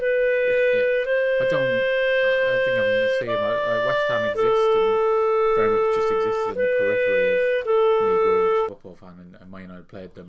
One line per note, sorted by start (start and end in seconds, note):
0.00 1.06 B4
1.06 3.24 C5
3.26 4.35 D5
4.35 6.53 A4
6.55 7.64 B4
7.64 8.69 A4